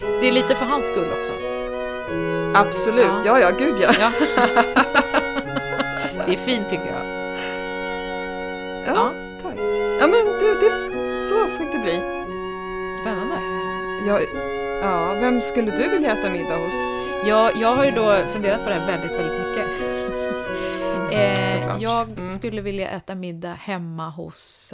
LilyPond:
<<
  \new Staff \with { instrumentName = "violin" } { \time 4/4 \tempo 4 = 88 e''2 dis''4 cis''4~ | cis''4 dis''4 f''4 fis''4 | f''4 fis''2.~ | fis''2 f''4 fis''4 |
gis''2 ais''2~ | ais''4 f''2 fis''8 gis''8 | a''4 gis''2 fis''4~ | fis''4 dis''4 cis''4 b'4 | }
  \new Staff \with { instrumentName = "oboe" } { \time 4/4 b'4 cis''4. b'4. | ais'4 b'2 ais'4 | gis'4 ais'2.~ | ais'2 b'4 cis''4 |
dis''4 cis''2.~ | cis''2. a'8 b'8 | cis''2~ cis''8 b'8 ais'4 | cis''4. b'4 ais'8 fis'4 | }
  \new Staff \with { instrumentName = "horn" } { \time 4/4 gis'4 fis'2 gis'4 | fis'2 gis'4 cis'4~ | cis'1~ | cis'2 gis'4 fis'4~ |
fis'4 f'4 fis'2~ | fis'4 gis'2 fis'4~ | fis'2 f'4 cis'4 | fis'2 e'4 dis'4 | }
  \new Staff \with { instrumentName = "tuba" } { \time 4/4 gis4 ais4 b4 e4 | fis4 b4 ais8 b8 cis'4 | cis4 fis2.~ | fis2 gis4 ais4 |
b4 cis'4 fis2~ | fis4 cis'2 d'4 | cis'8 b8 cis'4 cis4 fis4 | ais4 b4 fis4 b,4 | }
>>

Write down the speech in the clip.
Det är lite för hans skull också. Absolut, Ja. ja ja, gud ja. Ja. det är fint tycker jag. Ja, Ja. tack. Ja men det, det, så fick det bli. Spännande. Ja, ja, vem skulle du vilja äta middag hos? Ja, jag har ju då funderat på det här väldigt, väldigt mycket. Mm, Eh, jag Mm. skulle vilja äta middag hemma hos...